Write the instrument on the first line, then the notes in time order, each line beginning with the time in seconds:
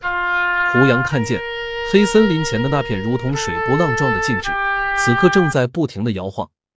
oboe
0.02 F4
1.10 A#4
3.33 A4
4.43 G4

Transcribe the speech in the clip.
胡杨看见黑森林前的那片如同水波浪状的禁制。此刻正在不停的摇晃，